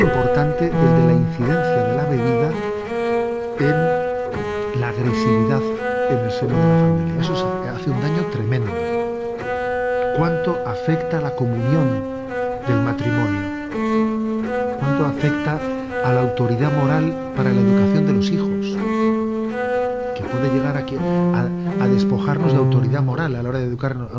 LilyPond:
\new Staff \with { instrumentName = "double bass" } { \time 4/4 \tempo 4 = 83 b4 e4 b4 ais8 gis8 | ais4 b4 gis4 a4 | b4 e4 fis4 gis4 | ais4 b2. |
c'4 b8 cis'8 d'4 a4 | b8 cis'8 d'8 c'8 b4 c'4 | g2 a4 b4 | c'4 f4 g4 c4 | }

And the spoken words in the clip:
importante el de la incidencia de la bebida en la agresividad en el seno de la familia. Eso hace un daño tremendo. ¿Cuánto afecta a la comunión del matrimonio? ¿Cuánto afecta a la autoridad moral para la educación de los hijos? que puede llegar aquí a, despojarnos de autoridad moral a la hora de educar a